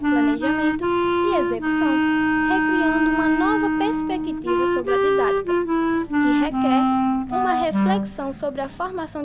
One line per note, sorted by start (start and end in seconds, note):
0.00 0.38 D4
0.38 0.78 D#4
0.79 1.58 F4
1.58 4.42 D#4
4.43 4.84 F4
4.84 5.45 G4
5.45 5.64 F4
5.64 6.05 E4
6.09 6.49 D4
6.49 7.27 C4
7.27 7.67 B3
7.68 8.09 G3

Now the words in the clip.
planejamento e execução, recriando uma nova perspectiva sobre a didática, que requer uma reflexão sobre a formação